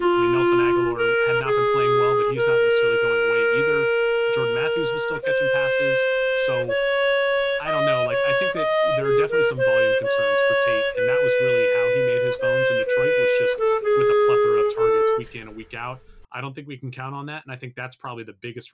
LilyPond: \new Staff \with { instrumentName = "clarinet" } { \time 4/4 \tempo 4 = 126 f'2 ais'4 gis'4~ | gis'4 ais'2.~ | ais'2. c''4~ | c''2 cis''2 |
dis''4 cis''4 dis''4 gis'8 ais'8 | c''4 cis''2 b'4~ | b'2 c''4 b'4~ | b'8 a'8 gis'2 a'4 | }